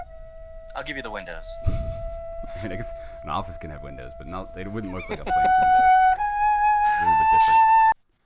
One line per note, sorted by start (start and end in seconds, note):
0.00 5.26 E5
5.26 6.14 F#5
6.17 7.05 G#5
7.05 7.92 A5